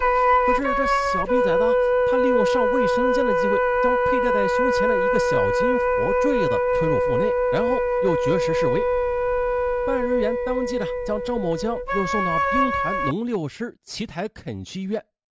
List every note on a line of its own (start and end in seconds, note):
0.00 0.60 B4
0.63 1.26 C#5
1.27 11.87 B4
11.87 13.11 C#5